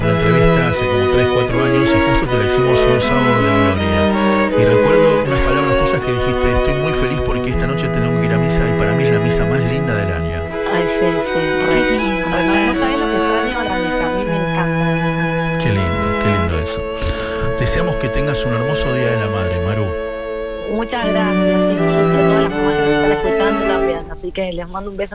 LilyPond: <<
  \new Staff \with { instrumentName = "violin" } { \time 4/4 \tempo 4 = 80 e''4 dis''4 cis''4 dis''4 | e''4 dis''8 cis''8 b'4 cis''4 | dis''2 e''2~ | e''2. fis''4 |
gis''4 fis''2 gis''4~ | gis''4 e''4 cis''2~ | cis''1 | d''4 e''4 fis''4 e''4 | }
  \new Staff \with { instrumentName = "violin" } { \time 4/4 b'2 gis'8 ais'8 b'4~ | b'4 ais'4 gis'4 fis'4~ | fis'2 gis'2~ | gis'2 b'2~ |
b'4 cis''4 b'2~ | b'2 a'2~ | a'1~ | a'4 g'4 a'4. g'8 | }
  \new Staff \with { instrumentName = "viola" } { \time 4/4 gis'4 fis'4 e'4 fis'4 | b8 cis'8 dis'2 cis'4 | b1~ | b2 gis'4 fis'4 |
e'2 dis'4 e'4~ | e'1~ | e'1 | d'4. cis'8 d'4 cis'4 | }
  \new Staff \with { instrumentName = "cello" } { \time 4/4 e4 b4 cis'4 b8 a8 | gis4 g4 gis4 ais4 | b4 b,4 e2~ | e2 e'4 dis'4 |
e'4 a4 b4 e4~ | e4 gis4 a2~ | a1 | fis4 e4 d4 a4 | }
>>